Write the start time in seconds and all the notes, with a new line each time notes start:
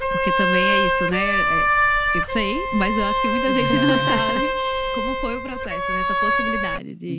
0.00 C5
1.12 D5
2.28 C5
5.69 C#5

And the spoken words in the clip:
Porque também é isso, né? É, eu sei, mas eu acho que muita gente não sabe como foi o processo, essa possibilidade de.